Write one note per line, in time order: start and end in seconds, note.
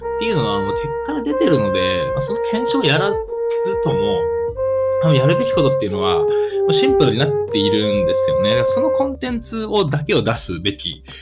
0.01 1.30 A#4
1.30 2.27 C5
2.27 2.93 A#4
2.94 3.27 A4
3.28 4.55 A#4
4.55 5.86 C5
5.87 6.49 G#4
6.49 7.14 G4
7.15 7.47 G#4
7.47 7.80 A#4
7.80 9.11 C5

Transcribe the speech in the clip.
ていうのはもう結果で出てるので、その検証をやらずとも、やるべきことっていうのは、シンプルになっているんですよね。そのコンテンツをだけを出すべき